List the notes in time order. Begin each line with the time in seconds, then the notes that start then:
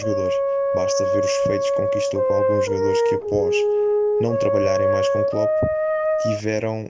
0.00 C#5
2.14 C5
2.66 A#4
3.21 G#4
4.27 C#5
5.31 D#5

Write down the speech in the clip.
jogadores. Basta ver os feitos que conquistou com alguns jogadores que após não trabalharem mais com Klopp, tiveram